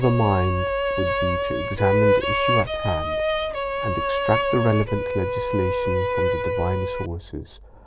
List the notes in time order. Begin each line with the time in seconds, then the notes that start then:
0.00 C#5
1.77 B4
2.20 C#5
2.66 D#5
3.53 C#5
4.86 B4